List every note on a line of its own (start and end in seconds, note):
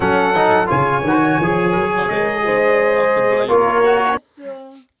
0.00 0.70 F#3
0.00 0.34 C#4
0.00 0.69 A4
0.00 0.69 F#5
0.35 0.66 D#4
0.66 1.03 C#3
0.66 1.01 F4
0.66 2.43 C#5
0.66 2.07 G#5
1.03 1.38 D#3
1.03 1.42 F#4
1.40 1.75 F3
1.40 3.48 G#4
1.75 2.09 F#3
2.07 3.48 G#3
2.07 3.47 D#5
2.44 3.48 C5
3.48 4.17 A#3
3.48 3.83 F4
3.48 4.17 A#4
3.48 4.17 C#5
3.85 4.17 F#4